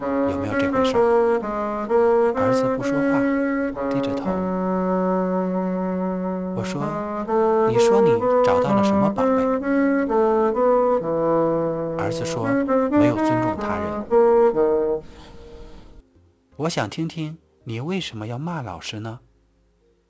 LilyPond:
\new Staff \with { instrumentName = "bassoon" } { \time 4/4 \tempo 4 = 128 cis4 cis'8 c'8 ais4 gis4 | ais4 c'4 cis'2 | cis4 fis2.~ | fis2~ fis8 gis4 a8~ |
a8 ais4 b4 g4 c'8~ | c'8 cis'4 a4 b4 e8~ | e2~ e8 cis'8 c'8 d'8 | dis'4 gis4 ais4 dis4 | }